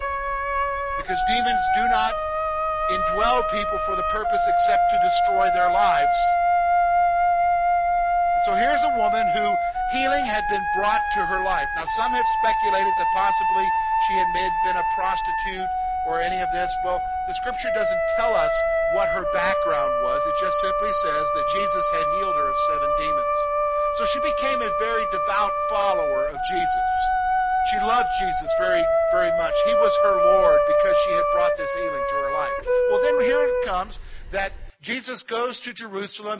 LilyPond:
\new Staff \with { instrumentName = "flute" } { \time 4/4 \tempo 4 = 57 cis''4 fis''4 dis''2 | f''1~ | f''4~ f''16 fis''8 gis''4. a''8.~ | a''2~ a''8. fis''4~ fis''16~ |
fis''8. e''4. d''4.~ d''16~ | d''1~ | d''4 fis''2 e''4 | d''2 cis''4 b'4 | }